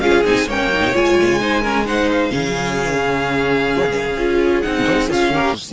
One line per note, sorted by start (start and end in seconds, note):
0.00 0.23 C#4
0.00 0.24 F4
0.00 0.46 G#4
0.00 0.23 F5
0.24 0.46 C4
0.24 0.47 D#4
0.24 0.49 G#5
0.46 0.92 A#3
0.46 0.72 C#4
0.46 1.39 C#5
0.46 0.96 G5
0.72 0.93 D#4
0.93 2.32 G#3
0.93 1.39 F4
0.93 1.86 G#5
1.40 1.63 D#4
1.40 1.61 C5
1.61 1.86 C#4
1.61 1.84 A#4
1.86 2.32 D#4
1.86 2.31 C5
1.86 2.09 F#5
2.11 4.60 F5
2.31 4.16 C#3
2.31 4.17 C#4
2.31 5.31 G#4
4.16 4.63 C#4
4.16 4.64 F4
4.60 5.09 C4
4.60 5.08 D#4
4.60 5.06 F#5
5.08 5.55 C#4
5.08 5.31 F4
5.08 5.55 F5
5.34 5.55 G4
5.34 5.55 A#4